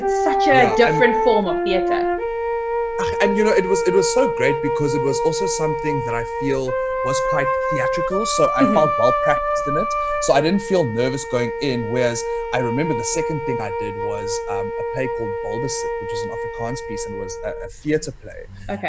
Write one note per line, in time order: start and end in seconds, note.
0.00 0.69 G4
0.69 1.43 A4
1.44 2.18 F4
2.18 6.62 A#4
6.66 8.10 C5
8.10 10.32 D5
10.32 17.73 A#4